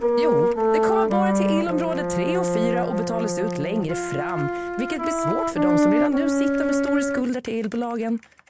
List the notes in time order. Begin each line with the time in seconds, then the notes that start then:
0.00 A#3
0.55 A3
1.08 G3
1.66 F3
3.87 F4
4.97 E4
5.54 D4
6.11 C#4